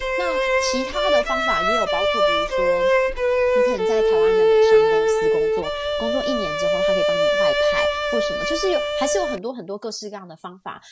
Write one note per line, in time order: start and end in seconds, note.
0.00 0.92 C5
0.92 1.24 D5
1.25 1.86 E5
1.86 2.48 D5
2.49 3.12 C5
3.16 3.77 B4
3.77 5.62 A4
5.62 9.38 D5